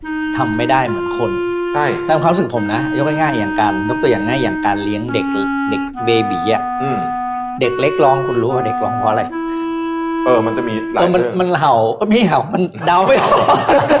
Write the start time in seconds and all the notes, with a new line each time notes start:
0.02 D#4
0.84 F4
2.53 D#4
5.06 C#4
5.94 B3
7.61 F#4
8.46 B3
9.30 E4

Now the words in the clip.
ทำไม่ได้เหมือนคนใช่ตามความรู้สึกผมนะ ยกง่ายๆอย่างการยกตัวอย่างง่ายอย่างการเลี้ยงเด็กเด็กเบบีอะอืมเด็กเล็กร้องคุณรู้ว่าเด็กร้องเพราะอะไรเออ มันจะมีหลาเอยอมันเรื่องมันเห่าก็ไม่เห่า มันเดาไม่ออ